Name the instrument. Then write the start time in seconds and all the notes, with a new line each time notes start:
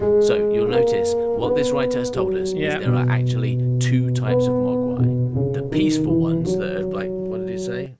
tuba
0.00 G#3
0.72 A#3
1.44 B3
2.15 F#3
2.85 B2
4.27 B3
4.98 B2
5.34 C#3
5.71 D#3
6.07 E3
6.45 F#3